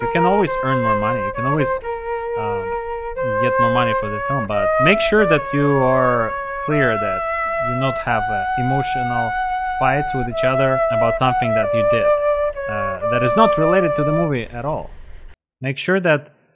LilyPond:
\new Staff \with { instrumentName = "flute" } { \time 4/4 \tempo 4 = 134 ais'4 c''2 cis''8 c''8 | ais'2. c''4~ | c''4 cis''4 dis''4 e''8 d''8 | cis''2. e''4~ |
e''2 fis''2~ | fis''2. e''4~ | e''4 fis''8 e''8 d''2 | cis''4 d''2. | }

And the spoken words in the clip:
You can always earn more money. You can always um, get more money for the film, but make sure that you are clear that you not have uh, emotional fights with each other about something that you did uh, that is not related to the movie at all. Make sure that